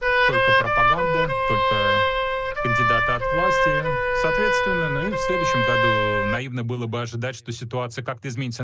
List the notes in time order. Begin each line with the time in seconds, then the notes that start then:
0.01 B4
0.32 C5
0.65 D5
0.97 B4
1.28 C5
2.55 D5
3.19 C5
3.83 B4
5.11 C5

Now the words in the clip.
только пропаганда, только кандидата от власти. Соответственно, ну и в следующем году наивно было бы ожидать, что ситуация как-то изменится.